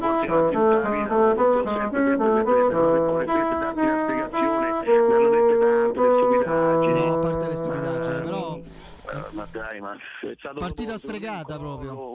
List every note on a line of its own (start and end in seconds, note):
0.00 0.27 E4
0.27 0.53 E3
0.53 0.80 A3
0.83 1.08 G#3
1.08 1.35 A3
1.36 1.63 B3
1.64 1.91 G#3
1.91 2.18 C#4
2.18 2.44 A3
2.44 2.71 B3
2.71 3.25 E3
3.26 3.75 E4
3.75 4.29 D#4
4.32 4.86 E4
4.86 5.94 A#3
5.95 6.45 B3
6.45 8.61 E3